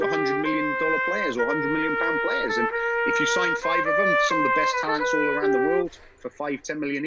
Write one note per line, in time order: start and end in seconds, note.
0.00 0.44 G4
0.44 1.34 C5
1.38 2.48 A#4
2.48 2.71 A4
2.71 3.61 A#4
3.62 3.84 C5
3.84 4.29 D5
4.29 4.72 C5
4.72 4.84 B4
4.87 4.98 A4
4.99 5.42 B4
5.42 5.87 G4